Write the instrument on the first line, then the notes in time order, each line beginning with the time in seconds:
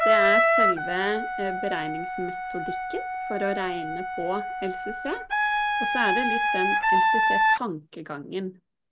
trumpet
0.00 E5
0.75 F#5
5.30 G#5
6.81 A5